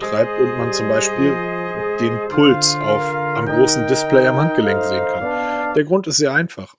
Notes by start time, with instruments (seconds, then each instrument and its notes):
0.00 tuba G#3, trombone G#4, horn C5, trumpet D#5
0.57 tuba G3
1.16 tuba F3
1.75 tuba G#3
2.30 tuba D3, trombone F4, trumpet F5
2.87 horn A#4
3.46 trombone D#4, tuba D#4, trumpet G5
4.61 tuba A3, horn C5, trumpet F5
5.20 tuba B3, trombone D4, horn D5